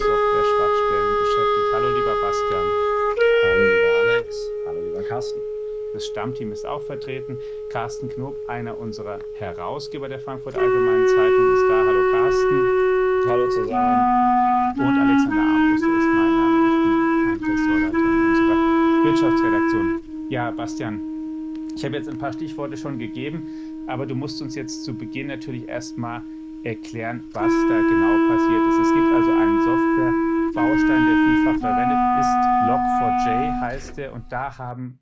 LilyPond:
\new Staff \with { instrumentName = "clarinet" } { \time 4/4 \tempo 4 = 57 gis'2. ais'4 | gis'1~ | gis'2 fis'2~ | fis'4 b4 cis'8 dis'8 e'4~ |
e'8 dis'8 e'2 dis'4~ | dis'1~ | dis'2 e'2~ | e'4 dis'4 b2 | }